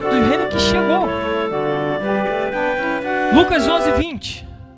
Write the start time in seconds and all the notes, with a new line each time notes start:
0.00 D4 F#4 A4 D5
0.49 G3 E4 A#4
1.00 A3 A4 C#5
1.49 D3 F#4 D5
2.00 G3 G4 B4
2.28 A3
2.50 B3 D4 G5
2.77 C#4 E4
3.01 D4 F#4 F#5
3.51 C#4 G4 A#4 E5
3.76 B3 B4